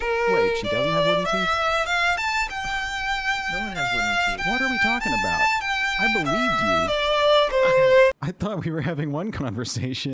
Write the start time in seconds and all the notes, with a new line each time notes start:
0.00 A#4
0.63 D5
1.25 E5
1.86 F5
2.17 A5
2.49 G5
3.74 F5
4.38 G5
5.00 A5
5.61 G5
6.25 E5
6.87 D5
7.51 C5